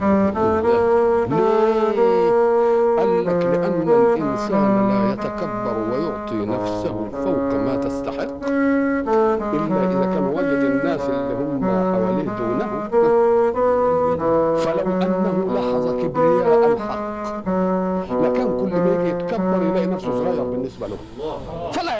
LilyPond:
\new Staff \with { instrumentName = "bassoon" } { \time 4/4 \tempo 4 = 93 g8 a8 ais4 a4 ais4~ | ais4 f4 ais8 gis8 g4 | gis2 gis,4 cis4~ | cis4 cis'4 a8 gis8 fis4 |
cis'4 cis4 fis4 gis4 | ais4 b4 e4 fis4 | b,4 b8 ais8 gis4 fis4 | b,4 f4 fis4 b,4 | }